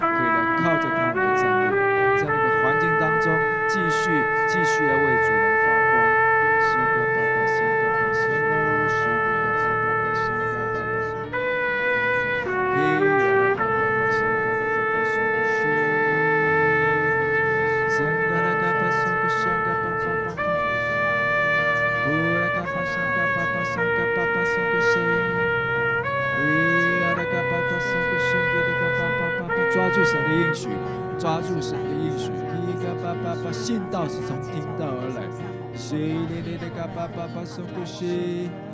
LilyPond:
\new Staff \with { instrumentName = "trumpet" } { \time 4/4 \tempo 4 = 53 e'4 fis'8 g'8 a'2~ | a'1~ | a'2 b'4 fis'8 g'8 | a'1~ |
a'2 d''2 | cis''4 ais'2 cis''4 | b'2 ais'4 fis'4~ | fis'1 | }